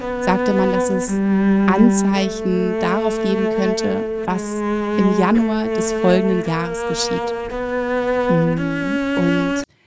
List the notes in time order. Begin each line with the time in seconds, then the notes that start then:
0.00 B3
1.07 G3
2.14 A3
4.28 G#3
5.38 A3
6.44 A#3
7.50 B3
8.57 C#4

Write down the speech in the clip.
sagte man, dass es Anzeichen darauf geben könnte, was im Januar des folgenden Jahres geschieht. Mm, und